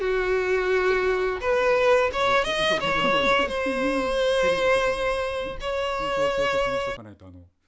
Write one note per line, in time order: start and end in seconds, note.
0.00 1.40 F#4
1.40 2.10 B4
2.12 2.44 C#5
2.44 2.79 D#5
2.80 3.48 C#5
3.48 5.57 C5
5.60 6.97 C#5